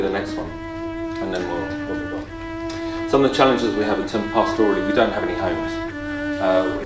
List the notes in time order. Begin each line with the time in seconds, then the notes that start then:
0.00 D#4
0.48 E4
1.36 D4
2.28 E4
3.19 D4
4.11 E4
4.56 D4
4.98 E4
5.90 D4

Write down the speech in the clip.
the next one, and then we'll, we'll move on. Some of the challenges we have in terms of pastorally, we don't have any homes. Uh,